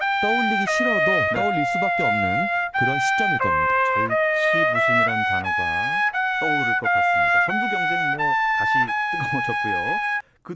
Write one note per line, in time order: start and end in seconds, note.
0.00 0.66 G5
0.66 1.35 D#5
1.35 2.71 F5
2.73 3.40 G5
3.40 4.08 C5
4.09 4.74 D#5
4.74 5.07 E5
5.07 5.41 F#5
5.44 6.12 G#5
6.13 6.81 F#5
6.83 7.48 F5
7.48 8.17 F#5
8.18 8.86 A5
8.87 10.21 G#5